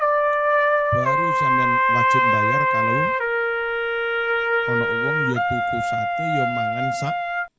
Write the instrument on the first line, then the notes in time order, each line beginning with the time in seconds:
trumpet
0.00 D5
1.05 C5
3.19 A#4
5.35 F5